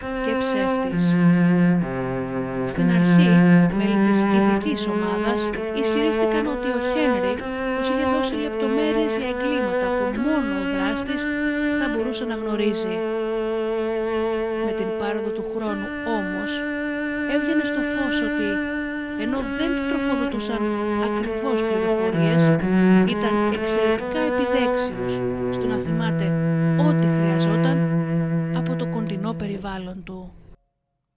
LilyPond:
\new Staff \with { instrumentName = "cello" } { \time 4/4 \tempo 4 = 65 c'4 f4 c4 f4 | g4 gis4 a4 b4 | c'4 a4 b4 cis'4 | d'4 a2.~ |
a4 d'2.~ | d'4 cis'4 gis4 a4 | e8 fis8 gis8 a8 b4 b,4 | e1 | }